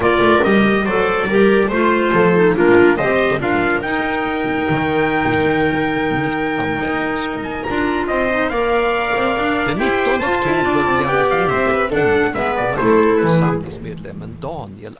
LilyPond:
<<
  \new Staff \with { instrumentName = "trumpet" } { \time 4/4 \tempo 4 = 141 d''4 dis''4 d''2 | c''2 ais'4 dis''4 | f''4 g''2.~ | g''1~ |
g''4. gis''8 ais''4 dis''4 | f''2. g''4 | a''2 g''8 f''8 e''4 | fis''4 e''8 d''8 c''4 b'4 | }
  \new Staff \with { instrumentName = "viola" } { \time 4/4 ais'2 c''4 ais'4 | c''4 a'4 f'4 c''4 | ais'1~ | ais'1~ |
ais'2. c''4 | d''2. c''4~ | c''4 d''2 c''8 b'8 | a'4 b'4 a'4. gis'8 | }
  \new Staff \with { instrumentName = "clarinet" } { \time 4/4 f'4 g'4 a'4 g'4 | f'4. dis'8 d'4 g'4 | f'4 dis'2.~ | dis'1~ |
dis'2 f'4. dis'8 | ais'2. g'4 | f'2 g'2 | d'4 b4 e'2 | }
  \new Staff \with { instrumentName = "double bass" } { \time 4/4 ais8 a8 g4 fis4 g4 | a4 f4 ais4 c'4 | d'4 dis'2 dis4~ | dis1 |
dis'2 d'4 c'4 | ais4. c'8 d'4 e'4 | f'8 e'8 d'8 c'8 b4 c'4 | d'4 gis4 a4 e4 | }
>>